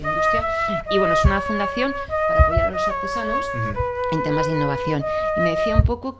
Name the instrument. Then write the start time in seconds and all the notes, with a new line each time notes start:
flute
0.03 D#5
0.41 E5
0.85 D#5
1.24 C#5
2.09 D#5
2.50 E5
2.72 D#5
2.90 C#5
3.73 B4
4.99 D#5